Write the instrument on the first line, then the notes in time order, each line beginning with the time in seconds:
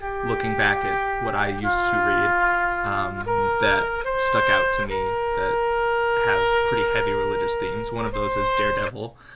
oboe
0.00 G4
1.61 F4
3.26 A#4
4.04 C5
4.89 A#4
8.12 C5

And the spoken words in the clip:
looking back at what I used to read um, that stuck out to me that have pretty heavy religious themes. One of those is Daredevil.